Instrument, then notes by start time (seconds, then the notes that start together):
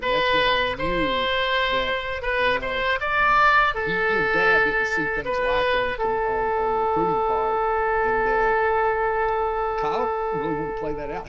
oboe
0.01 B4
0.78 C5
2.22 B4
2.61 C5
3.00 D5
3.74 A4
5.25 B4
5.98 A4